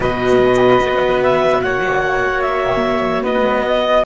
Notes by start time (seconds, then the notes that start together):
0.00 B2 F#4 B4 D#5
0.80 B3
1.22 E5
1.61 A#3 C#5 F#5
2.41 E5
3.22 B3 B4 D#5
3.66 D#5